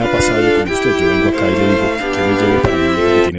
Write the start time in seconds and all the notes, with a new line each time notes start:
0.00 D4 F4 B4 F5
0.34 A4
0.65 E4 G4 G5
1.31 A3 C5 F5
1.98 B3 D4 G4
2.64 C4 E4 E5
2.96 F4 A4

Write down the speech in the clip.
ha pasado con usted, yo vengo acá y le digo, ¿qué, qué me llevo para mi hija que tiene